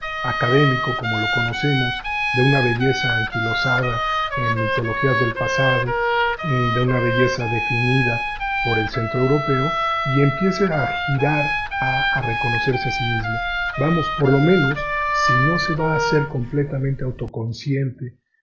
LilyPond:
\new Staff \with { instrumentName = "oboe" } { \time 4/4 \tempo 4 = 118 dis''2 f''4 fis''4 | gis''4. fis''4 f''4 dis''8~ | dis''8 cis''8 c''8 cis''4 c''4 ais'8~ | ais'8 dis''4 c''4 gis''4.~ |
gis''8 g''4 e''2~ e''8~ | e''4 f''4 gis''4 g''4 | gis''4 g''4 f''4 dis''4 | f''4 d''2 ais'4 | }